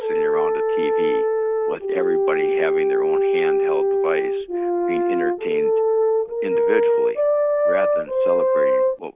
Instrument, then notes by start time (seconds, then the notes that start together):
horn
0.00 A4
1.80 G4
4.48 F4
5.38 A4
6.28 A#4
7.15 D5
8.07 C5